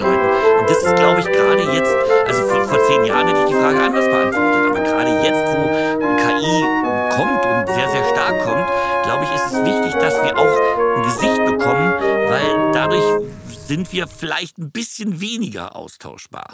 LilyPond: <<
  \new Staff \with { instrumentName = "trumpet" } { \time 4/4 \tempo 4 = 145 c''2 f''4 d''4 | e''4 f''8 e''8 d''8 c''4 d''8~ | d''8 c''8 d''8 dis''4 f''4 g''8~ | g''2~ g''8 gis''4 ais''8~ |
ais''8 gis''2 ais''4.~ | ais''8 gis''2~ gis''8 fis''4~ | fis''4 f''8 dis''8 cis''4 dis''4 | f''4 dis''4 cis''4 c''4 | }
  \new Staff \with { instrumentName = "horn" } { \time 4/4 g'4 a'8 b'8 c''4 b'4 | c''4. b'4 c''4 g'8~ | g'4. c''4 ais'4.~ | ais'1~ |
ais'8 dis''4 cis''2~ cis''8~ | cis''2. gis'4 | cis''4 c''4 ais'4 gis'4~ | gis'4 ais'4 gis'8 g'8 gis'4 | }
  \new Staff \with { instrumentName = "trombone" } { \time 4/4 e'2 a'4 g'4~ | g'4 a'8 g'8 f'8 e'4 d'8~ | d'8 dis'8 f'8 g'4 f'4 dis'8~ | dis'2~ dis'8 f'4 dis'8 |
fis'4. f'4 fis'4. | dis'8 f'2~ f'8 dis'4 | cis'8 dis'8 f'2 dis'4 | cis'4. ais8 dis'2 | }
  \new Staff \with { instrumentName = "tuba" } { \time 4/4 c'8 b8 a4 f4 g4 | c'8 ais8 a8 g4 a4 b8~ | b8 c'2 d'4 dis'8~ | dis'8 dis4 dis'4 d'4 dis'8~ |
dis'8 b4 cis'4 fis8 gis8 ais8 | fis8 cis'2~ cis'8 c'4 | ais4 a4 ais4 c'4 | cis'4 g4 dis4 gis4 | }
>>